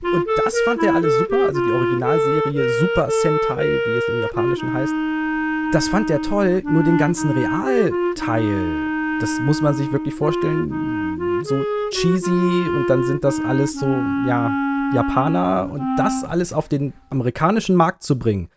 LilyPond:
\new Staff \with { instrumentName = "clarinet" } { \time 4/4 \tempo 4 = 118 f'8 a'8 ais'8 e'8 a'8 g'8 f'4 | a'4 ais'4 a'4 ais'4~ | ais'8 f'8 dis'2.~ | dis'4 d'4 dis'4 g'8 f'8 |
dis'1 | f'4 dis'4 f'8 gis'4 fis'8 | f'2 dis'4 cis'4~ | cis'2. c'4 | }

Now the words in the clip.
Und das fand er alles super. Also die Originalserie Super Sentai, wie es im Japanischen heißt, das fand er toll. Nur den ganzen Realteil, das muss man sich wirklich vorstellen, so cheesy und dann sind das alles so, ja, Japaner und das alles auf den amerikanischen Markt zu bringen.